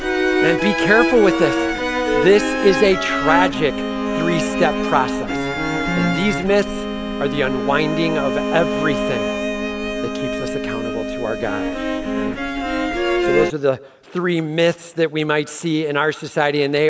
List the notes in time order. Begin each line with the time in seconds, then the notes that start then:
0.00 D#4 F#4 B4 F#5
0.58 E4 G#5
1.14 A#3 C#5 F#5
1.76 B3 D#4 B4
2.05 A4
2.29 C4 G#4 G#5
2.91 C#4 E5
3.51 G#3 C4 D#5
5.26 C#3 C#4 F5
5.55 D#3
5.86 F3
6.14 C#3
6.41 G#3 C4 D#5
11.45 A#3 C#4
11.72 C4 D#4
12.03 G#3 C4
12.34 C#4 F5
12.60 C4 D#4
12.92 A#3 F4 C#5
13.21 G#3 C5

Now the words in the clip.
Man, be careful with this. This is a tragic three step process. And these myths are the unwinding of everything that keeps us accountable to our God, right? So, those are the three myths that we might see in our society, and they